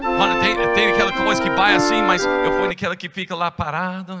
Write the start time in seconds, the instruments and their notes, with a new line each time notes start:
0.00 bassoon C4, saxophone F4, trumpet A4, oboe A5
0.55 bassoon A#3, trumpet D5, oboe G5
1.10 bassoon C4, saxophone E4, trumpet C5
1.39 trumpet A#4
1.64 bassoon D4, saxophone F4, trumpet A4, oboe F5
2.18 bassoon B3, saxophone D4, trumpet G4